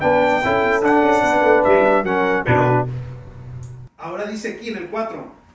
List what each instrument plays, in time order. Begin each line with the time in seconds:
0.00 tuba B3, trombone D4, horn B4, trumpet G5
0.44 tuba C#4, trombone E4, horn A4
0.82 tuba D4, trombone D4, trumpet F#5
1.02 tuba C#4
1.22 tuba B3, horn B4
1.42 tuba A3
1.63 tuba G3, trumpet E5
2.03 tuba F#3, trombone C#4, horn A#4, trumpet F#5
2.45 tuba B2, trombone D4, horn F#4, trumpet B4